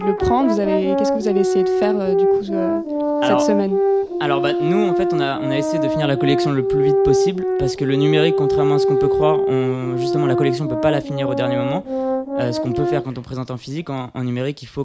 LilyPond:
\new Staff \with { instrumentName = "horn" } { \time 4/4 \tempo 4 = 147 gis'8 fis'8 e'8 dis'8 cis'4 fis'4~ | fis'4 g'4 e'4 d'4~ | d'4 g'4 f'2~ | f'4 dis'2 f'4 |
g'2 fis'4 g'4~ | g'1 | f'2 dis'4 cis'4~ | cis'4 c'4 cis'8 dis'8 f'4 | }